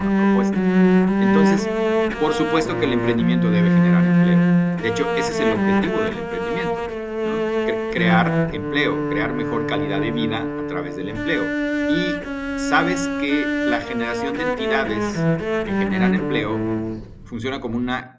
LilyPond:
\new Staff \with { instrumentName = "cello" } { \time 4/4 \tempo 4 = 113 g4 fis4 g4 a4 | ais4 ais,4 f2~ | f4 ais4 a8 g8 a8 ais8~ | ais4 a2 f8 e8 |
d1~ | d4 d'2 cis'4~ | cis'4 d'4 ais4 b8 a8 | gis8 e8 a8 g8 fis8 d8 a,4 | }